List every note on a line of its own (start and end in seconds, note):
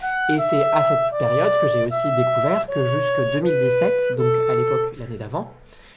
0.00 0.37 F#5
0.37 1.11 E5
1.11 1.87 D5
1.90 2.65 E5
2.67 3.42 C#5
3.42 4.16 B4
4.16 4.92 A4